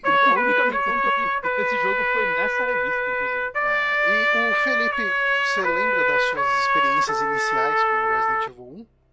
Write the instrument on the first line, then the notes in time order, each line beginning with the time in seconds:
trumpet
0.04 C#5
0.36 B4
0.72 C#5
1.42 B4
3.54 D5
4.92 C#5
5.64 B4
6.36 C#5
7.07 A4